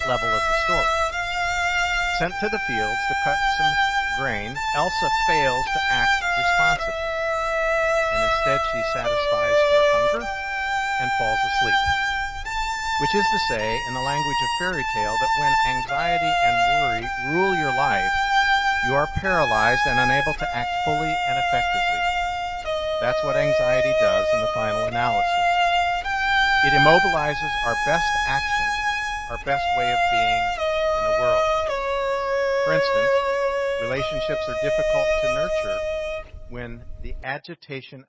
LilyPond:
\new Staff \with { instrumentName = "violin" } { \time 4/4 \tempo 4 = 53 e''4 f''4 g''2 | a''4 g''8 f''8 e''2 | d''4 g''2 a''4 | ais''4 a''4 f''4 g''4~ |
g''4 gis''4 f''2 | dis''2 f''4 g''4 | gis''2 f''4 dis''4 | cis''2 dis''2 | }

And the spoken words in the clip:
level of the story. Sent to the fields to cut some grain, Elsa fails to act responsibly. And instead, she satisfies her hunger and falls asleep. Which is to say, in the language of fairy tale, that when anxiety and worry rule your life, you are paralyzed and unable to act fully and effectively. That's what anxiety does in the final analysis. It immobilizes our best action, our best way of being in the world. For instance, relationships are difficult to nurture when the agitation